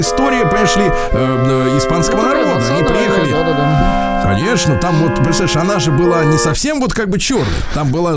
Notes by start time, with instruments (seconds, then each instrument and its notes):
0.00 bassoon B3, clarinet G#4, oboe D5, flute F5
1.08 bassoon C4, clarinet G4, oboe C5, flute E5
2.75 bassoon A#3
3.27 bassoon G#3, clarinet C4, flute F5
3.84 bassoon G3
4.37 bassoon F3, clarinet F4, flute G#5
4.92 bassoon G3
5.44 bassoon G#3
6.02 bassoon A#3, oboe D5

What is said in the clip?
история, понимаешь ли, э, э, испанского Ну, народа. Они национальная, приехали, Да-да-да. конечно, там вот, представляешь, она же была не совсем вот как бы черной, там была